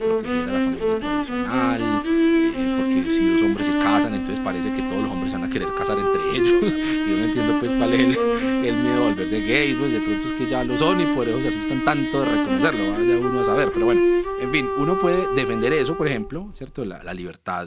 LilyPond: \new Staff \with { instrumentName = "viola" } { \time 4/4 \tempo 4 = 118 a8 b8 c'8 a8 d'8 b8 c'8 d'8 | e'4 c'4 e'4 d'4 | c'2. g'4~ | g'8 f'8 dis'4. d'8 c'4 |
ais8 c'8 d'4 dis'2~ | dis'4 d'4 dis'2 | d'8 c'16 d'16 dis'8 f'8 g'4 f'4 | g'1 | }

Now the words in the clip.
proteger a la familia tradicional, eh, porque si dos hombres se casan, entonces parece que todos los hombres van a querer casar entre ellos. Yo no entiendo pues cuál es el, el, miedo a volverse gays, pues de pronto es que ya lo son y por eso se asustan tanto de reconocerlo, vaya uno a saber, pero bueno, en fin, uno puede defender eso, por ejemplo, ¿cierto? La, la libertad